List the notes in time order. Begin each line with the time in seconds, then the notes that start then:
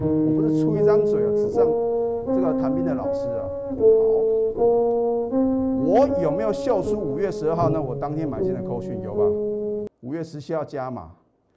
0.00 D#3
0.73 G#3
1.54 A#3
2.26 C4
3.01 C#4
3.79 A3
4.57 A#3
5.31 C4
6.07 C#4
6.84 G#3
7.61 C#3
8.37 F#3
9.12 G#3